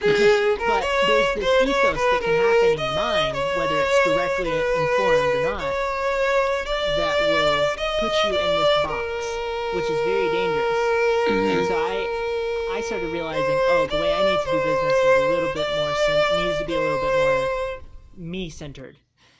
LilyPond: \new Staff \with { instrumentName = "violin" } { \time 4/4 \tempo 4 = 108 gis'4 ais'8 cis''4 c''8 cis''8 b'8 | ais'4 dis''4 cis''2 | b'2 cis''2 | d''2 dis''4 d''4 |
ais'1~ | ais'1 | c''4 d''4 c''2 | d''2 c''2 | }